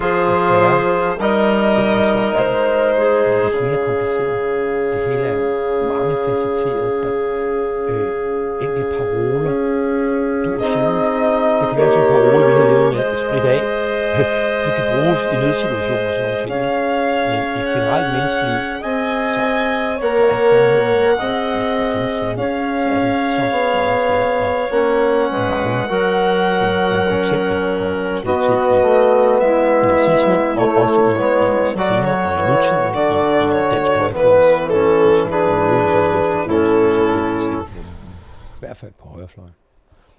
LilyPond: <<
  \new Staff \with { instrumentName = "violin" } { \time 4/4 \tempo 4 = 51 c''4 dis''4 c''4 f''4~ | f''1~ | f''4 dis''4 cis''4 dis''4~ | dis''2 f''4 fis''4 |
gis''4 fis''2 f''4~ | f''4 fis''2. | dis''4 e''4 cis''4 d''16 cis''8. | d''8 cis''8 b'8 a'8 b'4 a'4 | }
  \new Staff \with { instrumentName = "clarinet" } { \time 4/4 gis'4 ais'4. gis'4.~ | gis'1~ | gis'2 g'4 c''4~ | c''2 cis''2 |
dis''4 cis''4 dis''4 cis''4~ | cis''4. b'8 ais'2 | fis'4 e'2 a'4~ | a'2 gis'4 e'4 | }
  \new Staff \with { instrumentName = "trombone" } { \time 4/4 f'4 dis'2 cis'4~ | cis'1~ | cis'4 dis'4. cis'8 gis'4~ | gis'1~ |
gis'4 ais'4 gis'2~ | gis'4 cis'4 fis'4 cis'4 | b2 a8 b8 fis'4~ | fis'4 b8 cis'8 d'4 cis'4 | }
  \new Staff \with { instrumentName = "bassoon" } { \time 4/4 f4 g4 gis4 cis4~ | cis1 | cis'4 c'4 ais4 gis4~ | gis2 cis'2 |
c'4 ais4 c'4 cis'4 | b4 ais8 gis8 fis2 | b8 a8 gis4 a8 gis8 fis8 e8 | d4 e2 a,4 | }
>>